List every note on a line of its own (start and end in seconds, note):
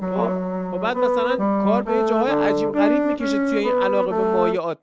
0.00 0.91 F#3
0.93 1.37 B3
1.37 1.83 G3
1.85 2.26 A3
2.26 2.71 D3
2.73 3.18 D4
3.18 3.62 C#4
3.62 4.08 B3
4.09 4.55 A3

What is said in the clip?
خب. خب بعد مثلا کار به یه جاهای عجیب غریب می‌کشه توی این علاقه به مایعات